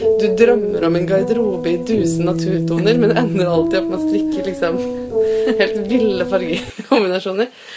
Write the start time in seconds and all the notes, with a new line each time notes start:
0.00 A3
0.39 G#3
0.77 E3
1.15 B3
1.96 E3
3.55 E4
3.93 D#4
4.32 C#4
4.71 B3
5.11 A3
5.88 B3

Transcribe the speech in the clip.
du drømmer om en garderobe i duse naturtoner, men ender alltid opp med å strikke liksom helt ville fargekombinasjoner.